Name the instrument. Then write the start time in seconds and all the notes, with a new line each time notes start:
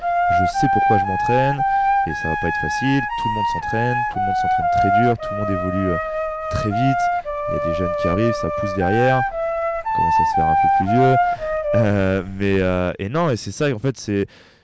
flute
0.00 F5
0.53 G5
1.03 G#5
1.57 G5
2.06 G#5
3.09 A#5
3.61 G#5
4.13 F#5
4.62 F5
5.17 D#5
6.69 F5
7.24 D5
8.78 G5
9.30 E5
9.84 A5
10.32 G5
10.85 F5
11.37 D#5
11.63 D5